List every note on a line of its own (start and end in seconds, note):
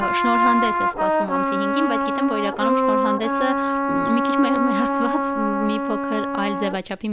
0.00 0.94 F4
0.97 1.27 D#4
1.27 2.56 C#4
2.57 3.21 C4
3.21 6.76 C#4